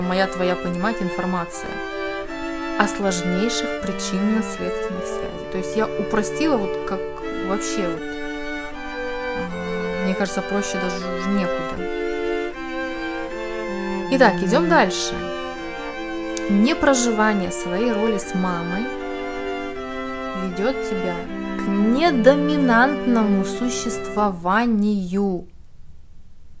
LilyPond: <<
  \new Staff \with { instrumentName = "violin" } { \time 4/4 \tempo 4 = 79 e''4 a''4 g''4 a''4 | f''4 e''4. d''4.~ | d''4. e''4 fis''4 g''8~ | g''8 fis''4 g''4 e''4 f''8~ |
f''8 g''4 a''2 g''8~ | g''2 f''4 d''4 | g''4 f''4 e''4 f''4 | e''4 d''2 e''4 | }
  \new Staff \with { instrumentName = "violin" } { \time 4/4 c''2~ c''8 d''8 e''4 | d''2 cis''4 a'4~ | a'2.~ a'8 b'8~ | b'8 c''4 d''4 c''4 a'8~ |
a'8 c''2~ c''8 d''16 e''16 d''8~ | d''8 c''2~ c''8 ais'4 | g'2. a'4 | e'4 a'4 g'2 | }
  \new Staff \with { instrumentName = "viola" } { \time 4/4 g'4 f'4 g'4 e'4 | a'4 ais'4 a'8 g'8 fis'4~ | fis'4. e'4 d'4.~ | d'8 a'4 g'2 f'8~ |
f'8 e'4 f'2~ f'8~ | f'8 e'16 d'16 e'4 f'2 | d'2 c'2~ | c'2 b4 g4 | }
  \new Staff \with { instrumentName = "cello" } { \time 4/4 c'4 f'4 e'4 cis'4 | d'4 g4 a4 d4~ | d4. cis'4 d'4 b8~ | b8 a4 b4 c'4 d'8~ |
d'8 c'8 ais8 a8 g8 f4 ais8 | c'8 ais8 a2 ais4 | b2 c'4 a4 | g4 f4 g4 c4 | }
>>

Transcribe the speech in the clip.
моя твоя понимать информация о сложнейших причинно-следственных связей. То есть я упростила вот как вообще вот, мне кажется, проще даже уже некуда. Итак, идем дальше. Непроживание своей роли с мамой ведет тебя к недоминантному существованию.